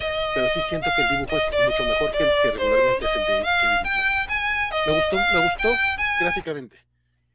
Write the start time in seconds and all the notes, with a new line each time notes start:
0.00 D#5
0.81 F5
1.28 D#5
1.51 D5
1.69 D#5
2.13 D5
2.58 C5
3.01 D#5
3.43 F5
3.84 G5
4.29 G#5
4.71 D#5
5.13 F5
5.59 G5
5.97 G#5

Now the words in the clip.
pero sí siento que el dibujo es mucho mejor que el que regularmente es el de Kevin Eastman. Me gustó, me gustó gráficamente.